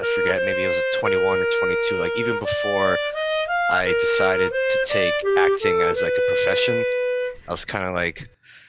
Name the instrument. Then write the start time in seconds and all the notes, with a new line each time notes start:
clarinet
0.00 A#4
0.35 C5
1.03 A#4
2.44 D5
3.13 D#5
3.47 F5
3.84 A#4
4.51 C5
4.89 D5
5.22 G4
5.60 A4
5.95 B4